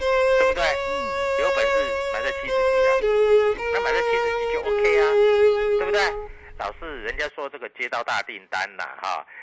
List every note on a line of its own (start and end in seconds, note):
0.00 0.55 C5
0.56 2.47 C#5
2.47 3.01 C5
3.01 3.56 G#4
3.57 4.62 A#4
4.62 6.26 G#4